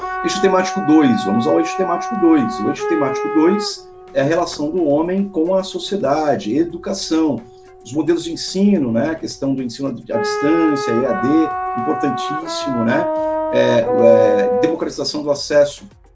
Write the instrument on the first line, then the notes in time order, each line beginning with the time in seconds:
trombone
0.00 F#4
2.77 G#4
3.69 F#4
10.12 G#4
11.04 F#4
12.44 E4
12.88 D#4
13.84 B3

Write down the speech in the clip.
Eixo temático 2, vamos ao eixo temático 2. O eixo temático 2 é a relação do homem com a sociedade, educação, os modelos de ensino, né? A questão do ensino à distância, EAD, importantíssimo, né? é, é, democratização do acesso